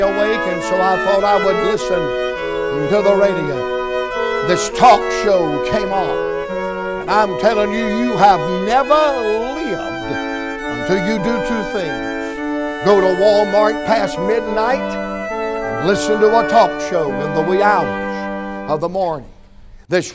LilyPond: <<
  \new Staff \with { instrumentName = "violin" } { \time 4/4 \tempo 4 = 102 cis''4. dis''8 e''4 dis''4 | cis''2 dis''4 e''4 | fis''8 e''8 dis''4 cis''2 | dis''2. gis''4 |
g''2 fis''4 g''4~ | g''4 fis''2.~ | fis''4 e''2 d''4~ | d''4 b'2. | }
  \new Staff \with { instrumentName = "oboe" } { \time 4/4 gis'4 a'4 b'8 cis''8 b'4~ | b'4 ais'4 b'2 | cis''4 b'2 ais'4 | b'1~ |
b'4 a'2 b'4 | a'1 | b'2 a'8 g'8 fis'4~ | fis'4 g'2. | }
  \new Staff \with { instrumentName = "horn" } { \time 4/4 e'4. fis'8 gis'4 fis'4 | gis'4 fis'2 gis'4 | fis'2 gis'4 fis'4~ | fis'2. e'4~ |
e'2 d'2 | e'4 d'2.~ | d'2 cis'4 d'4~ | d'1 | }
  \new Staff \with { instrumentName = "bassoon" } { \time 4/4 cis'8 b8 a4 gis8 a8 b4 | e4 fis4 b4 ais8 gis8 | ais4 b4 e4 fis4 | b2. e'4~ |
e'4 cis'4 d'4 b4 | cis'4 d'4 d4 d'8 cis'8 | b8 a8 g4 a4 d4~ | d4 g2. | }
>>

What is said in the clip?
awake, and so I thought I would listen to the radio. This talk show came on. And I'm telling you, you have never lived until you do two things go to Walmart past midnight and listen to a talk show in the wee hours of the morning. This